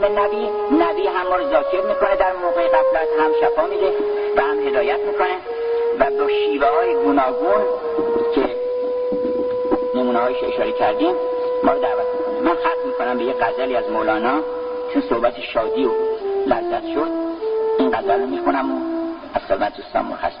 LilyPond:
\new Staff \with { instrumentName = "horn" } { \time 4/4 \tempo 4 = 100 gis'2 cis''2 | c''4 ais'4 gis'2~ | gis'4 ais'4 gis'4 ais'4 | b'4 ais'4 b'2~ |
b'1~ | b'1~ | b'2 a'4 g'8 f'8 | e'4 a'4 g'8 f'8 e'4 | }